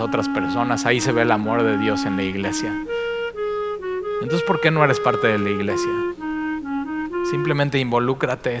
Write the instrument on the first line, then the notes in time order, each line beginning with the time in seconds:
clarinet
0.00 C#4
0.93 D#4
1.41 C#4
2.39 D#4
2.85 A#4
3.33 G#4
3.79 F#4
4.01 G#4
4.25 A#4
4.75 G#4
5.66 F4
6.17 D#4
6.61 C#4
6.84 D#4
7.09 F4